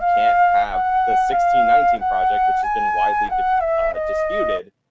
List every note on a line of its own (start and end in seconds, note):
0.00 0.65 F5
0.70 1.32 F#5
1.32 1.97 F5
1.99 2.63 F#5
2.63 3.28 G#5
3.28 3.60 F#5
3.60 3.93 E5
3.93 4.58 D#5